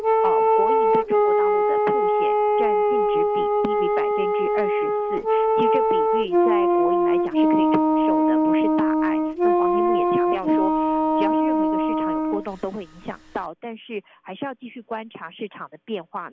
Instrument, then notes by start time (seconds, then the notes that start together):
saxophone
0.00 A4
1.06 G#4
5.22 A4
6.24 F4
7.28 D#4
9.33 F4
10.39 D#4